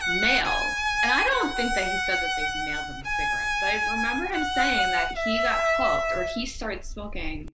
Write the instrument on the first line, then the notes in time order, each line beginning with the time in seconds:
violin
0.00 F#5
0.44 G#5
1.31 F#5
3.04 G#5
4.32 F#5
5.15 E5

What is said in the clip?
mail and I don't think that he said that they mailed him cigarettes, but I remember him saying that he got hooked or he started smoking